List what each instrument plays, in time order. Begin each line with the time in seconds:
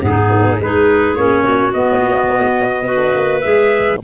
0.00 tuba G#2, clarinet B3, trumpet G#4
0.08 clarinet D#4
0.60 tuba G#3, clarinet D#4 G#4, trumpet B4
1.15 tuba A#3, clarinet C#4, trumpet C#5
1.42 clarinet F#4
1.73 tuba B3, clarinet B3, trumpet D#5
2.84 clarinet F#4 B4
3.15 tuba A#3
3.41 tuba G#3, clarinet G#4, trumpet E5